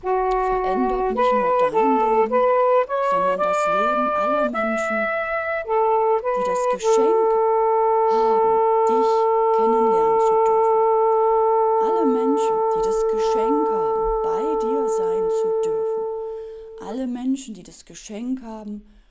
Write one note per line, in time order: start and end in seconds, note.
0.03 1.14 F#4
1.14 1.71 B4
1.71 2.28 A4
2.29 2.86 B4
2.87 3.37 C#5
3.37 4.50 D5
4.52 5.64 E5
5.64 6.21 A4
6.22 6.78 B4
6.79 16.98 A4